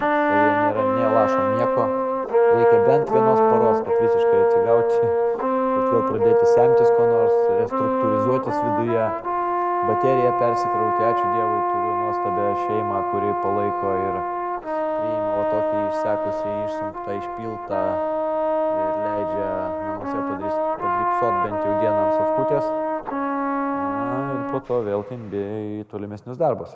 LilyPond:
\new Staff \with { instrumentName = "trombone" } { \time 4/4 \tempo 4 = 78 d'4 c'2 ais4 | a4 ais2 c'4 | ais2 c'4 d'8 e'8 | f'1~ |
f'2. dis'4~ | dis'2 f'4 dis'4~ | dis'2 cis'8 dis'8 f'4 | dis'2 cis'2 | }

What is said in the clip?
tavie nėra nelašo nieko, reikia bent vienos paros, kad visiškai atsigauti, kad vėl pradėti semtis ko nors, restruktūrizuotis viduje bateriją persikrauti, ačiū Dievui, turiu nuostabę šeimą, kuri palaiko ir priima va tokį išsekusi, išsunktą, išpiltą ir leidžia namuose padripsot bent jau dieną ant sofkutės. Na, ir po to vėl kimbi į tolimesnius darbus.